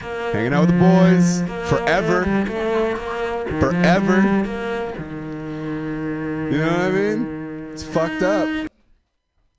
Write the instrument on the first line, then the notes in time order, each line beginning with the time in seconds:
cello
0.01 A#3
0.51 F3
1.47 A#3
1.98 A3
2.21 G3
2.47 A3
2.96 A#3
3.50 D#3
3.70 F3
3.97 G3
4.44 A#3
4.98 D#3
7.92 D#4